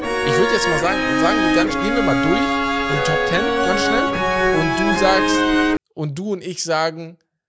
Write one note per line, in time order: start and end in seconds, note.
0.00 0.83 A#3
0.00 0.42 F#4
0.00 0.82 C#5
0.00 0.84 A#5
0.42 0.83 F4
0.83 1.65 C4
0.83 1.67 D#4
0.83 1.66 D#5
0.83 1.66 G#5
1.67 2.90 C#4
1.67 3.32 G#4
1.67 4.93 C#5
1.67 3.31 F5
2.94 3.34 B3
3.33 3.72 A#3
3.33 4.15 C#4
3.33 4.12 F#5
3.72 4.13 G#3
4.12 4.95 F#3
4.12 4.54 F#4
4.12 5.33 G#5
4.54 4.95 E4
4.93 5.77 G#3
4.93 5.77 D#4
4.93 5.76 C5
5.33 5.74 F#5